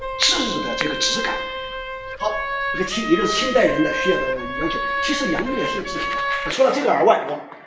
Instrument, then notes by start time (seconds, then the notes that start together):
oboe
0.00 C5
2.19 C#5
2.90 D#5
3.65 C5
4.36 C#5
5.44 C5
5.84 C#5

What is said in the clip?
字的这个质感。好，一个清一个清代人的需要的要求。其实杨锐写字写得好。除了这个而外，我